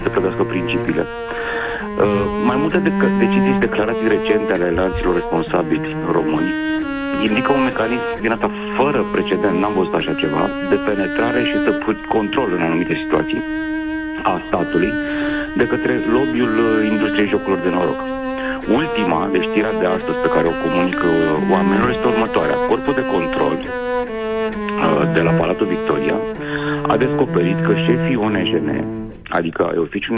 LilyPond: \new Staff \with { instrumentName = "cello" } { \time 4/4 \tempo 4 = 66 ais,4 ais4 gis4 g4 | a4 ais4 dis4 dis'8 cis'8 | c'8 ais8 gis2 cis'4 | d'4 dis'2. |
d'4 dis'4 d'4 c'4~ | c'8 ais8 a4 b8 c'8 d'8 g8 | a8 b8 c'4 b8 a8 gis8 e8 | a4 d4 e4 a,4 | }